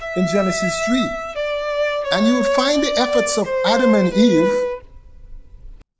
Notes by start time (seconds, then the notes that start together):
0.00 E5
1.35 D5
2.04 C#5
2.72 D5
3.44 C5
4.11 B4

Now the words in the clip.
in Genesis 3. And you will find the efforts of Adam and Eve